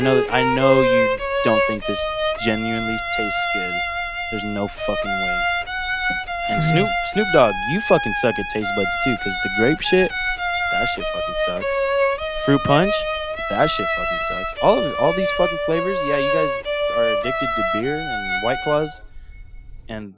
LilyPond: \new Staff \with { instrumentName = "violin" } { \time 4/4 \tempo 4 = 101 gis'8 ais'8 c''4 cis''4 dis''4 | f''1 | dis''8 f''4 fis''4 f''4. | fis''8 gis''2 f''4 fis''8~ |
fis''8 gis''8 fis''8 f''4 dis''4 cis''8~ | cis''8 dis''2 e''4.~ | e''8 d''2 cis''4. | d''4 e''4 fis''2 | }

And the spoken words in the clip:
know. I know you don't think this genuinely tastes good. There's no fucking way. And Snoop Snoop Dogg, you fucking suck at taste buds too, because the grape shit, that shit fucking sucks. Fruit punch, that shit fucking sucks. All of all these fucking flavors, yeah, you guys are addicted to beer and White Claws, and